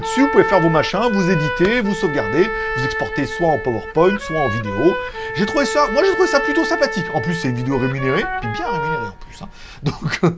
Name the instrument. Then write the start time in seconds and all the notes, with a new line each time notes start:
oboe
0.00 A4
0.93 B4
1.83 A4
3.95 B4
4.19 C#5
4.64 B4
5.13 A4
7.70 B4
7.97 C#5
8.20 F#4
8.41 G#4
8.64 A#4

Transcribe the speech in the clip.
dessus, vous pouvez faire vos machins, vous éditez, vous sauvegardez, vous exportez soit en PowerPoint, soit en vidéo. J'ai trouvé ça, moi j'ai trouvé ça plutôt sympathique. En plus c'est une vidéo rémunérée, puis bien rémunérée en plus. hein. Donc